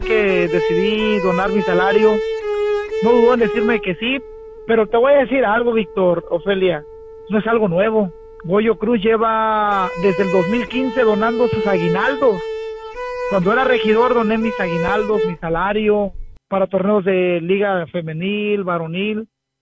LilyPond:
\new Staff \with { instrumentName = "violin" } { \time 4/4 \tempo 4 = 125 fis'8 gis'8 a'4 b'4 a'4~ | a'4 gis'4 a'4 gis'4 | a'1~ | a'1~ |
a'1~ | a'16 b'2 a'4.~ a'16~ | a'2. b'4 | a'2 b'4. a'8 | }